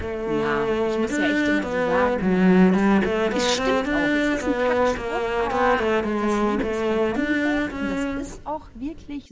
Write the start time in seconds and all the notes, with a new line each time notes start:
0.00 A3
1.09 D4
1.63 B3
2.21 F#3
2.73 G3
3.05 A3
3.31 B3
3.57 C4
3.84 D4
4.40 B3
4.96 A#3
5.50 B3
5.78 A3
6.04 G#3
6.62 A3
7.15 D4
7.70 C#4